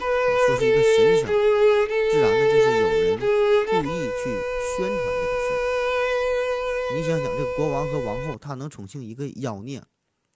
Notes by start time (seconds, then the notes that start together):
0.00 B4
0.59 A4
1.27 G#4
1.88 A4
3.20 G#4
3.67 A4
3.84 B4